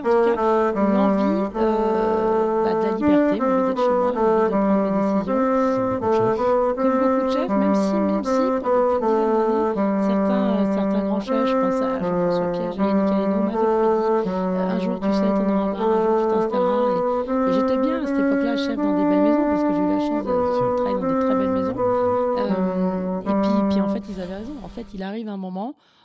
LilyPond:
\new Staff \with { instrumentName = "bassoon" } { \time 4/4 \tempo 4 = 80 ais8 a8 g4 a2 | d'8 c'8 b8 a8 g4 c'4 | a8 b8 c'4 g4 c'8 b8 | a4 g2 c'4 |
f4 g4 a4 fis4 | g4 a4 b4 c'4 | cis'4 d'2 b4 | c'4 b4 fis4 g4 | }